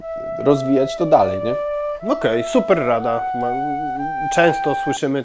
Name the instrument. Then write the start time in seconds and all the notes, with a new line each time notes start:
flute
0.00 E5
0.98 D5
1.99 E5
2.97 F#5
3.98 G5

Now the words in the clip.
rozwijać to dalej, nie? Okej, super rada. Często słyszymy